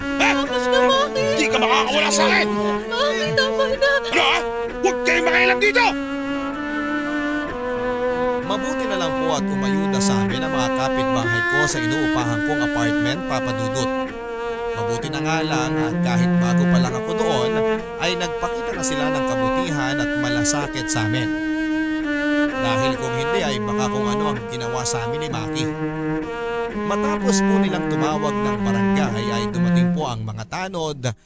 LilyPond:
\new Staff \with { instrumentName = "cello" } { \time 4/4 \tempo 4 = 64 cis'8 b8 a4 gis4 a4 | ais4 b4 cis'4 d'4 | b4 c'4 g4 c'4 | f'8 dis'8 d'4 c'4 ais4 |
dis4 f4 a4 ais4 | c'4 d'4 dis'4. d'8 | c'8 ais8 gis4 ais4 dis4 | ais8 gis8 g8 dis8 gis8 g8 gis8 f8 | }